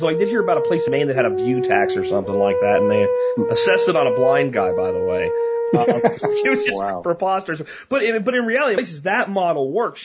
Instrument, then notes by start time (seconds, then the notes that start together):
horn
0.00 A#4
1.12 F#4
2.24 B4
3.37 A#4
3.94 B4
4.53 A#4
6.20 G#4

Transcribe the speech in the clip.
Though I did hear about a place in Maine that had a view tax or something like that, and they assessed it on a blind guy, by the way. Um, it was just wow. preposterous. But in, but in reality, places that model works.